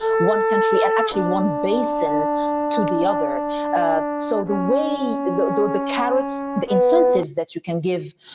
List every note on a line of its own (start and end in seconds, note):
0.00 1.11 A4
1.13 4.45 D4
4.45 6.66 C#4
6.66 7.21 B3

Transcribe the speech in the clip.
one country and actually one basin to the other. Uh, so the way the, the, the, carrots, the incentives that you can give